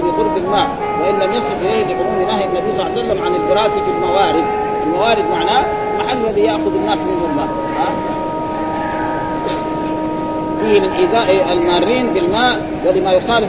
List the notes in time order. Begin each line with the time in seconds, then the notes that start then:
0.00 D#4
0.42 C#4
0.77 G#4
1.57 F#4
3.15 G#4
6.32 D#4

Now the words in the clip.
بقرب الماء وإن لم يصل إليه لعموم نهي النبي صلى الله عليه وسلم عن الدراسه في الموارد. الموارد معناه المحل الذي يأخذ الناس منه الماء. ها؟ فيه من ايذاء المارين بالماء ولما يخالف